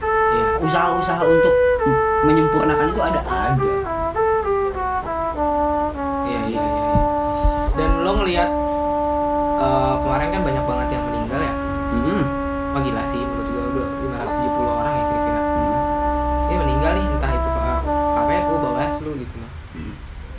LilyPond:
\new Staff \with { instrumentName = "trombone" } { \time 4/4 \tempo 4 = 101 a'4 fis'4 b'4 a'4~ | a'4 e'8 fis'8 g'8 e'8 a'8 g'8 | fis'8 e'8 d'4 cis'4 d'4~ | d'4 cis'4 d'2~ |
d'2. cis'4~ | cis'1 | d'1~ | d'4 e'4 d'2 | }